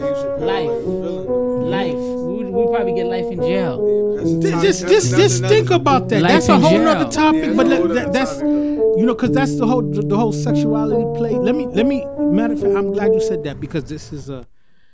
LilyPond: \new Staff \with { instrumentName = "tuba" } { \time 4/4 \tempo 4 = 143 cis'4 ais4 fis4 b4~ | b2 ais2 | b4 gis4 e4 fis4 | b,2 fis4 b4 |
cis'4 dis'4 e'4 cis'4 | d'4 a4 d2~ | d4 d'4 ais4 b4 | cis'4 d'4 g4 a4 | }